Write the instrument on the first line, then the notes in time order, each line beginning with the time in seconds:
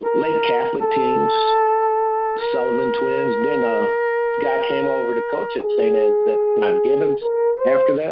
horn
0.02 A#4
0.80 A4
2.39 A#4
5.60 G#4
7.21 A#4
7.57 C5